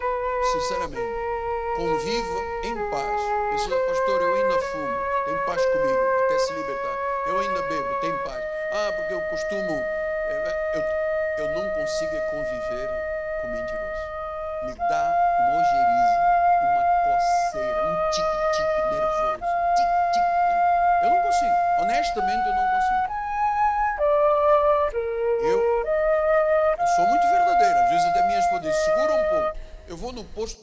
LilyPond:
\new Staff \with { instrumentName = "flute" } { \time 4/4 \tempo 4 = 65 b'4 ais'2 gis'4 | c''4 cis''4 c''4 cis''4~ | cis''4 dis''2.~ | dis''1 |
f''2. dis''4~ | dis''4 f''2. | fis''4 gis''4 d''4 ais'4 | dis''4 f''2 dis''4 | }